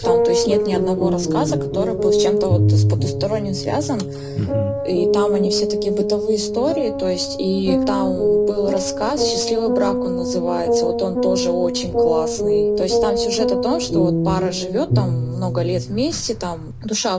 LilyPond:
\new Staff \with { instrumentName = "tuba" } { \time 4/4 \tempo 4 = 121 ais4 gis8 fis8 f8 dis8 cis8 fis8 | gis4 gis,4 cis2~ | cis4 cis'4 gis2~ | gis4. cis'2 c'8~ |
c'8 gis4 cis'4 ais4 b8~ | b4. ais4 b4. | ais4 gis4 ais4 b4 | e4 fis4 b,2 | }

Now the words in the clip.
там. То есть нет ни одного рассказа, который был с чем-то вот с потусторонним связан. Мгм. И там они все такие бытовые истории, то есть и там был рассказ «Счастливый брак» он называется, вот он тоже очень классный. То есть там сюжет о том, что вот пара живет там много лет вместе, там душа